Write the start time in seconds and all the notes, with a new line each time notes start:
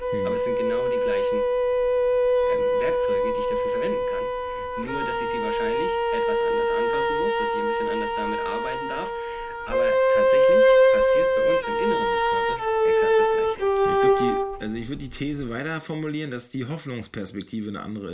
0.00 B4
4.87 A#4
9.70 C5
11.62 A#4
12.58 A4
13.59 G4